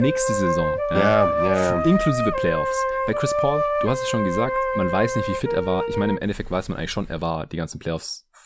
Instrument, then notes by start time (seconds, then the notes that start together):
flute
0.00 C5
0.77 D5
1.54 D#5
2.32 C5
3.11 D5
3.85 C5
5.44 A#4